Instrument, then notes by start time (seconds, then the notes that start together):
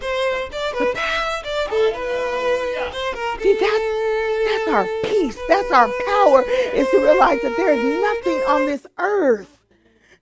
violin
0.01 C5
0.52 D5
0.73 B4
0.94 E5
1.44 D5
1.70 A4
1.93 B4
2.92 C5
3.13 A#4
3.38 A4
5.36 B4
6.77 C5
7.25 A#4
8.23 C5